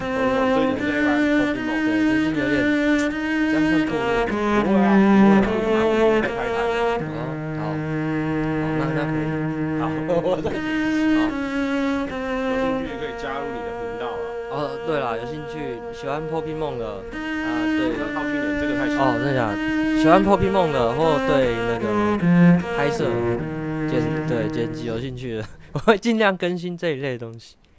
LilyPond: \new Staff \with { instrumentName = "cello" } { \time 4/4 \tempo 4 = 77 c'4 d'4 dis'4 d'4 | dis'4 ais8 gis8 g4 a4 | ais4 dis2.~ | dis4. dis'4 cis'4 c'8~ |
c'8 ais2.~ ais8~ | ais2 dis'4 d'4~ | d'4 dis'4 ais4 c'8 ais8 | gis8 f8 ais8 ais,8 dis2 | }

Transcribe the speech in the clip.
Pokemon 最近在玩 Pokemon。对，最近有点。这样算堕落吗？不会啊，不会啊，因为你蛮稳定在开台的。哦，好，好，那那可以。好， 我在。好，有兴趣可以加入你的频道了。哦，对啦，有兴趣喜欢 Pokemon 的 啊，对。那靠近一点，这个太小。哦，真的假的？喜欢 Pokemon 的，或对那个 拍摄剪对剪辑有兴趣的， 我会尽量更新这一类东西。